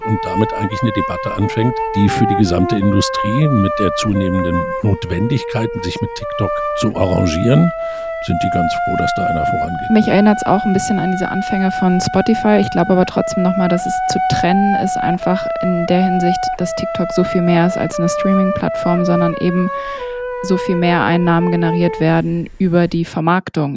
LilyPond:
\new Staff \with { instrumentName = "flute" } { \time 4/4 \tempo 4 = 87 a'4 c''4 a'4 g'8 f'8 | c''4 d''4 c''4 ais'4~ | ais'4 d''4 e''2 | f''2 fis''2~ |
fis''2. e''4 | fis''4 g''8 fis''8 e''4 fis''4 | e''2 d''4 e''8 d''8 | cis''4 b'2 a'4 | }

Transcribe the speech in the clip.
und damit eigentlich eine Debatte anfängt, die für die gesamte Industrie mit der zunehmenden Notwendigkeit, sich mit TikTok zu arrangieren, sind die ganz froh, dass da einer vorangeht. Mich erinnert es auch ein bisschen an diese Anfänge von Spotify. Ich glaube aber trotzdem nochmal, dass es zu trennen ist, einfach in der Hinsicht, dass TikTok so viel mehr ist als eine Streaming-Plattform, sondern eben so viel mehr Einnahmen generiert werden über die Vermarktung,